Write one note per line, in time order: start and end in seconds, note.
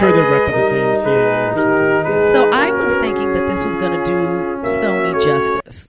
0.00 0.50 G#3
0.00 0.49 G#4
0.00 0.50 B4
0.00 1.01 D#5
0.50 1.03 G3
0.50 2.57 D#4
0.50 1.01 A#4
1.02 1.52 G#3
1.02 1.54 G#4
1.02 1.55 B4
1.52 2.03 D#3
1.52 2.03 G4
1.52 2.03 A#4
2.03 2.54 G#3
2.03 2.54 G#4
2.03 2.55 B4
2.54 2.80 A#3
2.54 5.60 C#4
2.54 3.58 F#4
2.54 3.05 A#4
2.85 3.08 B3
3.05 4.61 C#4
3.05 4.59 G#4
3.59 4.61 F4
4.62 5.13 A#3
4.62 5.60 F#4
4.62 5.12 E5
5.12 5.60 A3
5.12 5.60 C#5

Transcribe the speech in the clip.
sure they're rep of the same CAA or something. Yeah. So I was thinking that this was going to do Sony justice.